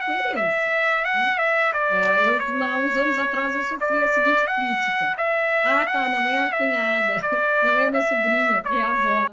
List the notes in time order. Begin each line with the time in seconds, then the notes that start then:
0.00 F#5
0.35 E5
1.04 F#5
1.38 E5
1.73 D5
2.39 C#5
3.80 D5
4.46 F#5
5.17 E5
5.86 F#5
6.52 E5
7.22 D5
7.93 E5
8.64 C#5